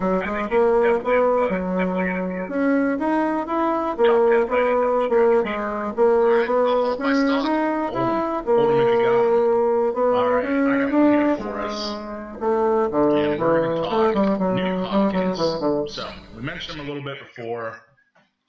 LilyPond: \new Staff \with { instrumentName = "bassoon" } { \time 4/4 \tempo 4 = 121 fis8 gis8 ais4 b4 fis4~ | fis4 cis'4 dis'4 e'4 | ais4 b4~ b16 ais8. gis4 | ais4 b4 cis'4 dis'4 |
e'4 ais2. | b4 cis'4 d'4 gis4~ | gis4 a4 d4 e4 | a8 g8 fis4 g8 fis8 e8 d8 | }